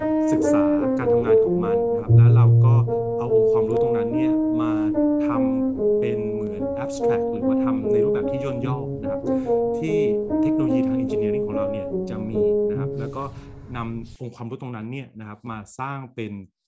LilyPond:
\new Staff \with { instrumentName = "tuba" } { \time 4/4 \tempo 4 = 146 dis'4 d'4 c'8 ais8 a8 f8 | ais4 ais,2 ais4 | a4 ais4 dis'2 | d'4 c'4 gis2 |
cis'4 ais4 c'4 gis4 | cis'4 cis4 cis'8 c'8 ais4 | gis4 dis'4 c'4 gis4 | cis'4 fis4 gis4 cis4 | }